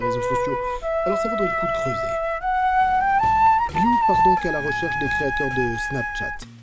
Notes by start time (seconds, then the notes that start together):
0.00 B4
0.81 E5
2.40 F#5
3.00 G5
3.19 A5
3.59 A#5
3.74 A5
3.84 A#5
4.02 A5
4.38 G#5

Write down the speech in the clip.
réseaux sociaux. Alors ça vaudrait le coup de creuser. Liu part donc à la recherche des créateurs de Snapchat.